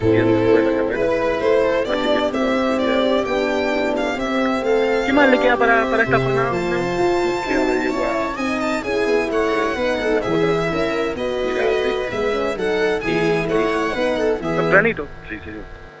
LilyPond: <<
  \new Staff \with { instrumentName = "violin" } { \time 4/4 \tempo 4 = 129 a'2 b'4 c''4 | d''4 e''4 d''4 g''4~ | g''8 f''8 e''4 f''2 | e''2 a''2~ |
a''2 gis''8 a''8 gis''4 | fis''2 e''2 | dis''2 e''4 fis''4 | gis''4 fis''2 e''4 | }
  \new Staff \with { instrumentName = "viola" } { \time 4/4 e'2 b'4. a'8 | g'1~ | g'2 a'4 g'4~ | g'4 c''2.~ |
c''4 cis''4 dis''4 gis'4 | cis''4 b'8 a'8 gis'4 ais'4 | b'2. a'4 | gis'4 cis''4 b'8 a'8 gis'4 | }
  \new Staff \with { instrumentName = "horn" } { \time 4/4 c'2 e'2 | d'4 c'2 d'4~ | d'4 c'2 d'4 | c'4 g'4 f'2 |
fis'4 e'4 dis'4 e'4~ | e'4 dis'4 e'2 | fis'2 b8 cis'8 dis'4 | e'2 dis'4 b4 | }
  \new Staff \with { instrumentName = "tuba" } { \time 4/4 a,4 a4 gis4 a4 | b4 c'2 b4~ | b4 c'4 a4 b4 | c'4 c4 f4 f'4 |
dis'4 cis'4 c'4 cis'8 b8 | a4 b4 e4 cis'4 | b4 a4 gis4 fis4 | e4 a4 b4 e4 | }
>>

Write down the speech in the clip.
bien después de la carrera, así que esperamos que hoy día haga una, una muy buena carrera. ¿Qué más le queda para, para esta jornada, don Memo? Nos queda la yegua eh, en la otra, mirada triste, y ahí cerramos. Tempranito. Sí, señor.